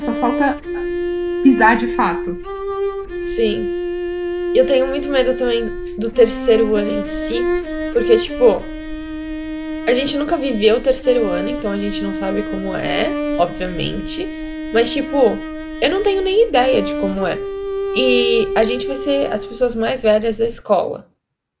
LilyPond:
\new Staff \with { instrumentName = "viola" } { \time 4/4 \tempo 4 = 98 d'4 f'2. | g'4 f'2.~ | f'2 c'4 d'8 dis'8 | f'8 dis'8 f'8 d'8 dis'2~ |
dis'2 d'4 dis'4~ | dis'4 d'4 dis'2~ | dis'2. d'4 | g'1 | }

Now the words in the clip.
Só falta pisar de fato. Sim. Eu tenho muito medo também do terceiro ano em si, porque, tipo, a gente nunca viveu o terceiro ano, então a gente não sabe como é, obviamente. Mas, tipo, eu não tenho nem ideia de como é. E a gente vai ser as pessoas mais velhas da escola.